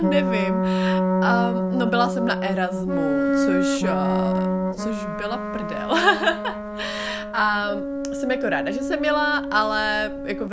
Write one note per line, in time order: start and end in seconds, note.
0.00 2.85 F#3
2.85 3.80 C#4
3.80 4.75 F#3
4.76 7.62 G#3
7.62 10.48 C#4